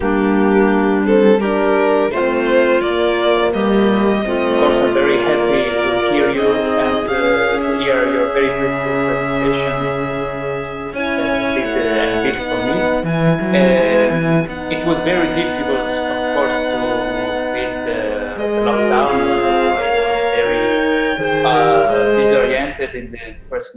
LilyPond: <<
  \new Staff \with { instrumentName = "violin" } { \time 4/4 \tempo 4 = 85 g'4. a'8 ais'4 c''4 | d''4 dis''2 d''4~ | d''4 dis''4 f''8. e''4~ e''16~ | e''2.~ e''8 gis''8~ |
gis''8 fis''2 gis''4.~ | gis''8 fis''2.~ fis''8~ | fis''2 dis''4 f''4~ | f''4 g''2 dis''4 | }
  \new Staff \with { instrumentName = "clarinet" } { \time 4/4 d'2 g'4 f'4~ | f'4 g'4 f'2 | ais'4 gis'2.~ | gis'2.~ gis'8 cis''8~ |
cis''4. b'2~ b'8~ | b'1~ | b'2~ b'8 ais'8 gis'4 | cis''2 c''8 ais'8 c''4 | }
  \new Staff \with { instrumentName = "horn" } { \time 4/4 ais4. c'8 d'4 c'4 | ais2 c'4 ais4 | f'4 dis'4 cis'2~ | cis'2.~ cis'8 e'8~ |
e'4. dis'4 e'4.~ | e'8 dis'2.~ dis'8~ | dis'2 gis'8 fis'8 f'4 | ais'2 gis'8 g'8 gis'4 | }
  \new Staff \with { instrumentName = "cello" } { \time 4/4 g2. a4 | ais4 g4 a4 ais4~ | ais4 c'4 cis'2 | cis2.~ cis8 cis'8~ |
cis'8 a4 b4 e8 fis8 gis8 | e8 b2.~ b8~ | b2 gis4 cis'8 c'8 | ais4 dis'4 dis4 gis4 | }
>>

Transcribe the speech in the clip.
more often. I understand. Yeah. Uh, of course, I'm very happy to hear you and uh, to hear your very beautiful presentation you uh, did uh, and built for me. Um, it was very difficult, of course, to face the, the lockdown. Uh, I was very uh, disoriented in the first